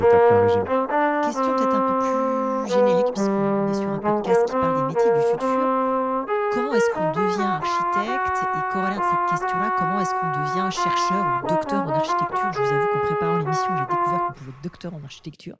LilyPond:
\new Staff \with { instrumentName = "trombone" } { \time 4/4 \tempo 4 = 134 ais4. c'8 d'4 c'4~ | c'2 b4 g4~ | g4 gis8 ais8 c'4 ais4 | c'2 gis'4 ais'8 dis'8 |
gis'8 fis'8 f'4 fis'2 | f'4 fis'2. | f'4. dis'8 cis'8 dis'8 f'8 fis'8 | gis'2 fis'4 f'4 | }